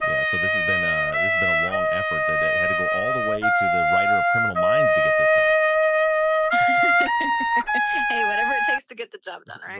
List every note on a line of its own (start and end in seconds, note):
0.01 1.12 D#5
1.12 1.69 E5
1.70 3.40 D#5
3.41 4.54 F5
4.55 6.50 D#5
6.50 7.06 F5
7.06 7.62 A#5
7.66 8.78 G#5